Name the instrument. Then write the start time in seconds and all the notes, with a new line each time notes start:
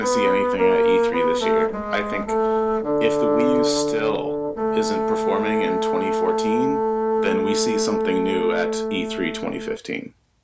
bassoon
0.00 B3
0.58 A#3
1.12 B3
1.39 A3
1.72 G#3
2.26 A3
2.82 D3
4.55 A3